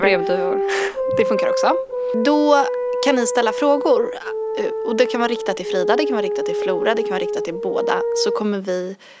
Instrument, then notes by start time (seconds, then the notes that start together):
horn
0.00 G4
0.94 C5
1.89 B4
4.22 A4
5.61 G#4
7.50 A#4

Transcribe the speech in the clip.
brevduvor. Det funkar också. Då kan ni ställa frågor. eh, Och det kan vara riktat till Frida, det kan vara riktat till Flora, det kan vara riktat till båda. Så kommer vi